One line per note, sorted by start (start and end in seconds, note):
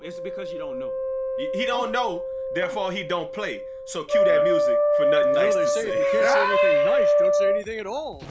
0.00 4.09 C5
4.09 5.85 D5
5.86 6.45 C#5
6.49 7.64 D5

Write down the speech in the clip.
It's because you don't know. He he don't know, therefore he don't play. So cue that Right. music for nothing You know nice they to say say. if you can't say anything nice, don't say anything at all.